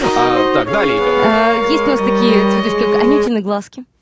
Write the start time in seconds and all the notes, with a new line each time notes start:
0.00 D#4 F#4 A#4 D#5
0.32 C5
0.63 C#4 G#4 C#5 F5
0.98 B3
1.30 A#3 A#4
1.65 G#3
1.97 G3 D#5
2.63 G#3 G#4